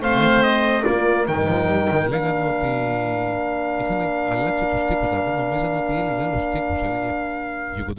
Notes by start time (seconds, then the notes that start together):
0.00 A3 C4 C5 F5
0.43 D#5
0.83 A#3 F4 A#4 D5
1.26 D#3 D#4 G5
1.47 F3
1.67 G3
1.90 D#3
2.10 A#3 D4 F5